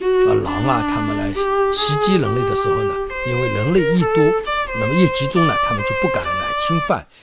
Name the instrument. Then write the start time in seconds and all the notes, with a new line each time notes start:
viola
0.00 F#4
0.46 D4
1.35 G4
1.77 G#4
2.23 G4
3.09 C5
3.77 A#4
4.00 A4
4.46 D5
4.67 C5
5.35 D5
5.78 C5
6.24 D5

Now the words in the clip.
啊、狼啊，他们来袭击人类的时候呢，因为人类一多，那么越集中呢，他们就不敢来侵犯，